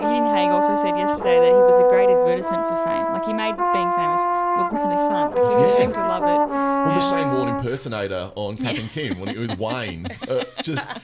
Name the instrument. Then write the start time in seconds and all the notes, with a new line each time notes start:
trombone
0.00 D4
1.23 B3
2.40 E4
3.58 F4
4.71 D4
5.31 B3
5.90 E4
6.19 D4
6.48 C#4